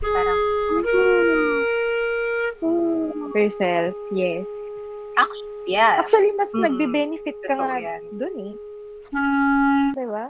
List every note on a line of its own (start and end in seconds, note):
0.02 0.83 G#4
0.83 2.52 A#4
2.52 9.07 G#4
9.12 9.94 C#4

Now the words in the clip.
Parang, oh. For yourself, yes. Actually, yeah. Actually, mas Mm. nagbe-benefit ka Totoo nga yan. dun eh. Diba?